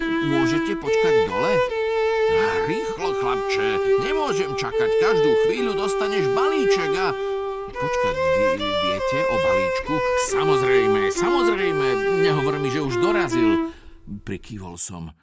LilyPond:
\new Staff \with { instrumentName = "violin" } { \time 4/4 \tempo 4 = 140 e'2 a'4 b'4 | a'2. g'4~ | g'2. a'4~ | a'4 g'2.~ |
g'2 b'4 c''4 | d''4 c''2 b'4 | g'2 f'4 g'4~ | g'2 f'4 e'4 | }